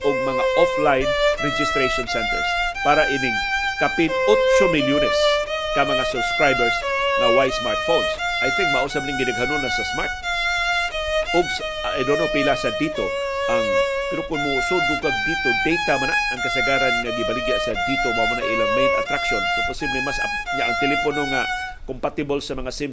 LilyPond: \new Staff \with { instrumentName = "violin" } { \time 4/4 \tempo 4 = 88 c''4. d''8 e''4 f''4 | g''2 c''4 d''4 | dis''4 f''4 cis''4 dis''4 | f''4 fis''2 f''4 |
dis''8 f''16 fis''16 dis''2 cis''4~ | cis''4 f''4 g''4 gis''4 | f''4 dis''4 f''4 cis''4 | f''4 gis''4 f''4 fis''4 | }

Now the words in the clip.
og mga offline registration centers para ining kapin 8 milyones ka mga subscribers nga Y smartphones. I think mausab ning gidaghanon na sa smart. Og I don't know pila sa dito ang pero kung musod ko kag dito, data man na ang kasagaran nga gibaligya sa dito mao man ilang main attraction. So posible mas up, niya ang telepono nga compatible sa mga SIM